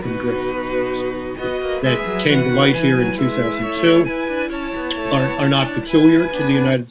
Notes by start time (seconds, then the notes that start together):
0.00 B2 D#4 F#4 B4
1.36 B3 F#4 B4 D#5
1.61 A#3
1.81 G#3 G#4 E5
2.05 F#3
2.27 E3 F#4 F#5
2.48 D#3
2.72 E3 E4 G#5
2.94 F#3
3.15 G#3 E5
3.61 A3 C#5
4.04 E4 B4 G#5
4.28 D4
4.49 C#4 C#5 A5
4.75 B3
4.96 A3
5.18 B3
5.39 C#4
5.62 D4
5.86 E4 B4 G#5
6.31 B3 D4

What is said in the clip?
and grave crimes that came to light here in 2002 are, are not peculiar to the United